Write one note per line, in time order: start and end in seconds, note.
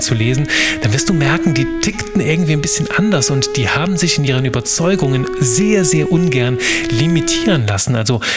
0.00 0.95 D#4
0.96 1.91 E4
1.94 4.77 G#4
4.77 6.67 F#4
6.67 7.61 E4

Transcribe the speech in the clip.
zu lesen. Dann wirst du merken, die tickten irgendwie ein bisschen anders und die haben sich in ihren Überzeugungen sehr, sehr ungern limitieren lassen, also